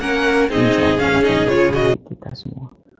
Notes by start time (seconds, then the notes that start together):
0.00 A#3 C#4 A#4 F#5
0.49 C4 D#4 G#4 D#5
0.98 C#4 F5
1.22 D#4 D#5
1.47 C#3 F4 C#5
1.72 F#4 D#5